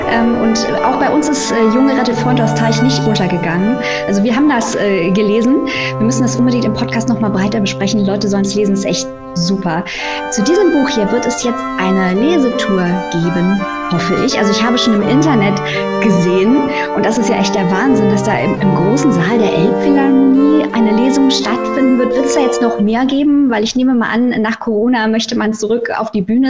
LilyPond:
<<
  \new Staff \with { instrumentName = "violin" } { \time 4/4 \tempo 4 = 84 d''2 e''4 fis''4~ | fis''4 d''4 e''2~ | e''1~ | e''2 g''4. f''8 |
e''4 d''4 g''4. f''8 | e''4 d''2. | ais'4 a'8 ais'16 c''16 ais'4 g'4~ | g'8 a'8 ais'4 c''4 d''4 | }
  \new Staff \with { instrumentName = "saxophone" } { \time 4/4 fis'8 g'8 a'2.~ | a'4 g'2.~ | g'1~ | g'1~ |
g'2. d''4 | cis''4 a'4 ais'4 a'4 | g'2 fis'4 d'4~ | d'4 g'4 f'2 | }
  \new Staff \with { instrumentName = "trombone" } { \time 4/4 d'2 cis'4 d'4~ | d'2 c'2~ | c'1~ | c'2 d'8 c'8 d'4 |
c'4 ais8 c'8 d'8 e'8 f'8 g'8 | a'8 g'8 fis'4 g'4 d'4~ | d'4 dis'4 d'8 c'8 ais4~ | ais8 c'8 d'4 c'4 ais4 | }
  \new Staff \with { instrumentName = "double bass" } { \time 4/4 b4 fis4 a4 d4~ | d4 b4 c'2 | c1 | c'2 b2 |
c'4 g8 a8 b8 cis'8 d'4 | a4 d4 g4 fis4 | g4 c4 d4 g4~ | g2 a4 ais4 | }
>>